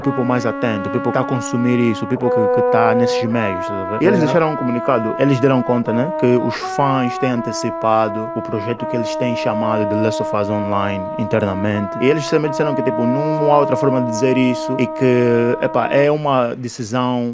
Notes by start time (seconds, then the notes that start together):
0.00 C#4
2.20 B3
3.30 E4
4.03 D#4
4.40 E4
5.84 D#4
6.61 F#4
7.33 E4
8.78 D#4
11.73 E4
12.44 D#4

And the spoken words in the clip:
people mais atento, o people que está a consumir isso, o people que está nesses meios, tá E eles é. deixaram um comunicado, eles deram conta, né, que os fãs têm antecipado o projeto que eles têm chamado The Last of Us Online internamente. E eles também disseram que, tipo, não há outra forma de dizer isso e que, epá, é uma decisão